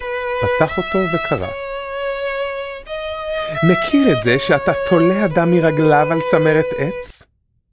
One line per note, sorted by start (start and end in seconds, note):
0.00 0.68 B4
0.68 1.38 E5
1.41 2.83 C#5
2.86 3.54 D#5
3.54 3.89 E5
3.89 4.24 D#5
4.24 5.30 C#5
5.30 7.06 B4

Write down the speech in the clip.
פתח אותו וקרא. מכיר את זה שאתה תולה אדם מרגליו על צמרת עץ?